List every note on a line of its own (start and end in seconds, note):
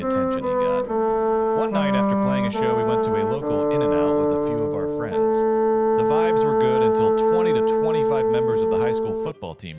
0.00 0.40 C4
0.40 0.83 B3
0.88 1.70 A3
1.70 2.52 G3
2.52 3.36 A3
3.40 5.09 D3
5.09 9.31 A3